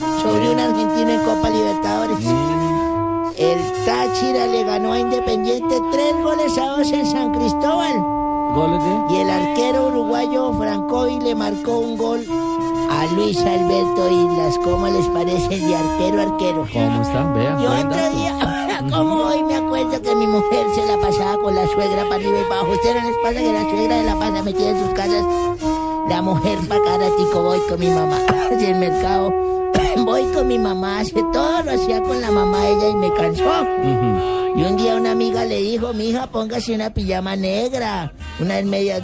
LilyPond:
\new Staff \with { instrumentName = "saxophone" } { \time 4/4 \tempo 4 = 54 dis'2 e'4 fis'4~ | fis'4 e'4 d'2~ | d'2. e'4 | f'2 dis'4 cis'4~ |
cis'4 dis'4 gis'2 | ais'4 dis'4 fis'8 f'8 dis'4 | gis'4 fis'2. | e'8 fis'8 gis'4 fis'2 | }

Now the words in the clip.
sobre un argentino en Copa Libertadores. El Táchira le ganó a Independiente tres goles a dos en San Cristóbal. ¿Goles de? Y el arquero uruguayo Francovi le marcó un gol a Luis Alberto Islas. ¿Cómo les parece de arquero arquero? ¿Cómo está? Vea, Y buen otro dato. día, como hoy me acuerdo que mi mujer se la pasaba con la suegra para arriba y para abajo. ¿Usted no les pasa que la suegra se la pasa metida en sus casas? La mujer para caratico voy con mi mamá hacia el mercado. Voy con mi mamá, hace todo lo hacía con la mamá de ella y me cansó. Ujú. Y un día una amiga le dijo, mi hija, póngase una pijama negra, unas medias